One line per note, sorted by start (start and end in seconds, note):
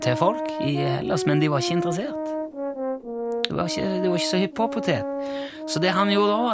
0.00 0.73 D#4
0.73 0.98 F4
1.00 1.49 F#4
1.49 1.99 F4
2.00 2.50 D#4
2.51 2.74 C#4
2.74 2.99 C4
3.03 3.50 A#3
3.50 4.50 D#4
4.50 5.50 C#4
5.50 6.50 D#4